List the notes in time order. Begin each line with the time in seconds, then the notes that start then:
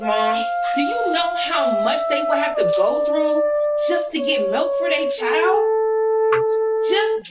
0.00 F5
1.54 E5
2.55 D5
4.16 C#5
5.18 A4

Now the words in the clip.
moms, do you know how much they would have to go through just to get milk for their child? Just